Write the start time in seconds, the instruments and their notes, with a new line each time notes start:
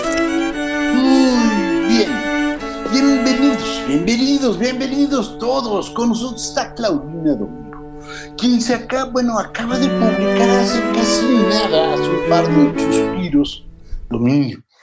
0.00 cello C#4, viola E4, violin A4 E5
0.28 violin F#5
0.39 violin G5
0.52 viola D4, cello D4, violin F#5
1.02 cello C#4, viola E4, violin A5
1.32 viola D4
1.55 viola E4
1.82 violin G5
2.05 cello D4, viola D4, violin F#5
2.58 cello A3, viola C#4, violin E5
4.07 cello D3, viola D4, violin F#5
9.68 cello F#3, violin D5
9.96 viola C4
10.19 cello G3, viola B3, violin G4
10.68 cello G#3, violin E4 E5
10.96 violin D5
11.18 viola A3, cello A3, violin C#5
11.70 cello D3, violin F#4 B4
12.24 cello E3, viola G#3, violin E4
12.47 violin D4
12.73 cello A2, viola E3, violin C#4 A4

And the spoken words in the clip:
Muy bien. Bienvenidos, bienvenidos, bienvenidos todos. Con nosotros está Claudina Domingo, quien se acaba, bueno, acaba de publicar hace casi nada, hace un par de suspiros, Domingo,